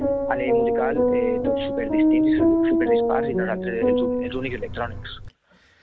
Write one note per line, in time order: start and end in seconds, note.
0.00 0.47 C#4
0.47 0.95 A#3
0.95 1.42 B3
1.43 1.89 C#4
1.89 2.37 D#4
2.39 2.85 E4
2.85 3.32 A#3
3.32 3.80 F#3
3.81 4.28 B3